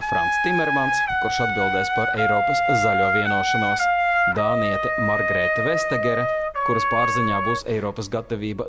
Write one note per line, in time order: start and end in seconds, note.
0.00 1.07 G#5
1.07 2.16 F#5
2.17 3.25 F5
3.25 3.79 F#5
3.79 4.33 F5
4.36 6.54 D#5
6.54 7.63 C#5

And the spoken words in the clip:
Frans Timermans, kurš atbildēs par Eiropas zaļo vienošanos Dāniete Margarete Vestagere, kuras pārziņā būs Eiropas gatavība